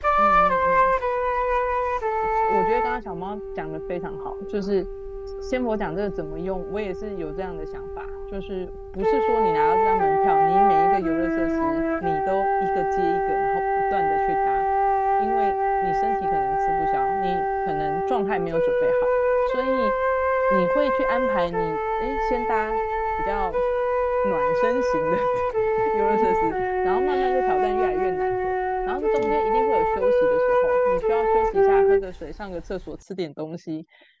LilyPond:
\new Staff \with { instrumentName = "flute" } { \time 4/4 \tempo 4 = 60 d''8 c''8 b'4 a'4 g'4~ | g'1~ | g'4 a'4 g'4 e'4 | g'1~ |
g'2~ g'8 b'4 c''8~ | c''4. a'2 b'8~ | b'4. a'4 fis'4.~ | fis'4 a'4 b'4 a'8 g'8 | }